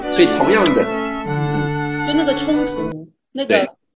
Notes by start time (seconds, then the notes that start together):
0.00 B3 D4 F#4 D5
0.22 A3
0.41 G3 B4 E5
0.83 A3 C#4 A4
1.25 D3 D4 F#5
2.12 D4
2.31 C#4
2.53 B3 B4
2.75 A3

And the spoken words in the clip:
所以同样的，嗯，就那个冲突，那个